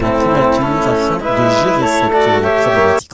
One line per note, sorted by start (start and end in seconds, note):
0.01 0.61 A2
0.01 0.61 C4
0.01 1.22 E4
0.01 1.22 A4
0.61 1.18 A3
0.61 1.20 C#4
1.18 1.79 G#3
1.18 2.11 E4
1.18 1.80 B4
1.18 1.81 E5
1.80 2.71 A3
1.80 2.41 A4
1.80 2.11 C#5
2.12 2.42 F#4
2.12 2.42 D5
2.42 2.99 G4
2.42 2.99 C#5
2.42 2.99 E5
2.74 2.99 A#3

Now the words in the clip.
la primature afin de gérer cette euh, problématique